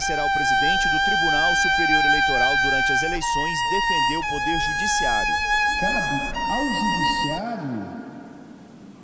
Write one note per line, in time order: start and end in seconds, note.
0.00 3.16 G5
3.20 4.22 A#5
4.22 6.33 G#5
6.33 7.39 A#5